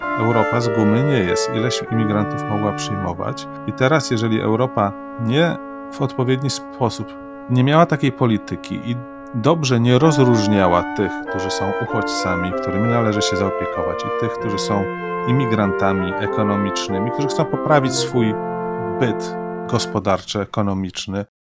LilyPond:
<<
  \new Staff \with { instrumentName = "trumpet" } { \time 4/4 \tempo 4 = 96 f''4 e''2 d''4~ | d''4 e''2.~ | e''1~ | e''1 |
fis''2 g''4 f''4 | e''4 f''8 e''8 d''4 c''4~ | c''4 ais'4 a'4 g'4~ | g'8 f'2.~ f'8 | }
  \new Staff \with { instrumentName = "horn" } { \time 4/4 e''8 d''4. cis''4 a'4~ | a'1~ | a'1~ | a'1~ |
a'2 ais'4 a'8 b'8 | c''2~ c''8 ais'4. | a'4 g'4. f'4. | e'4 f'2. | }
  \new Staff \with { instrumentName = "trombone" } { \time 4/4 f'8 a'8 ais'4 a'8 g'8 fis'4~ | fis'4 cis'2.~ | cis'1~ | cis'1 |
d'2 e'4 f'4 | g'4 f'2.~ | f'4. e'16 d'16 c'4 d'4 | c'8. ais16 a2. | }
  \new Staff \with { instrumentName = "tuba" } { \time 4/4 d'4 g4 a4 d4~ | d4 a2.~ | a1~ | a1 |
d'2 cis'4 d'4 | c'8 ais8 a4 ais4 f4~ | f4 g4 a4 ais8 g8 | c'8 c8 f2. | }
>>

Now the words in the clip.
Europa z gumy nie jest. Ileś imigrantów mogła przyjmować. I teraz, jeżeli Europa nie w odpowiedni sposób nie miała takiej polityki i dobrze nie rozróżniała tych, którzy są uchodźcami, którymi należy się zaopiekować, i tych, którzy są imigrantami ekonomicznymi, którzy chcą poprawić swój byt gospodarczy, ekonomiczny,